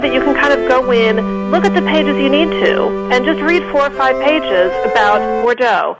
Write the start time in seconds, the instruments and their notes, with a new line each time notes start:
0.00 double bass C4, viola E4, violin G4, flute E5
0.41 viola F4, violin A4
0.79 double bass G3, viola G4, violin B4, flute D5
3.92 double bass C4, violin C5, flute E5
4.68 double bass B3, viola A4, flute F#5
5.10 double bass A3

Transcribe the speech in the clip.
that you can kind of go in, look at the pages you need to, and just read four or five pages about Bordeaux